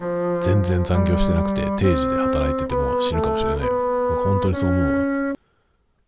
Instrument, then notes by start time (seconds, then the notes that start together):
bassoon
0.00 F3
0.92 G3
1.82 C4
2.69 B3
3.11 A3
3.60 B3
4.50 C#4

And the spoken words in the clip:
全然残業してなくて定時で働いてても死ぬかもしれないよ。僕本当にそう思うわ。